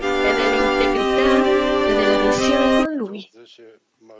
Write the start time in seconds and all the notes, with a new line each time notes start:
0.00 B3 D4 G4 F5
0.95 C4 D#5
1.44 D4 D5
1.92 B3
2.37 C4 D#5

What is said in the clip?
e dell'integrità e dell'adesione con Lui.